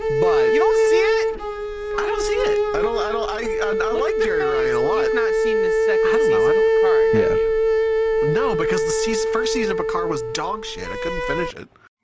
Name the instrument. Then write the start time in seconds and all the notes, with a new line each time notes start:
viola
0.00 A4
1.39 G#4
3.42 A4
10.84 B4